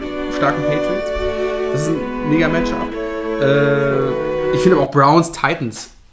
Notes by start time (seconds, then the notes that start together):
0.00 B3 D4 F#4 D5
0.99 A3 F#4
1.93 G#3 B3 B4
2.45 E4
2.92 A3 C#5
3.87 D#3 F#4 B4
4.38 F#3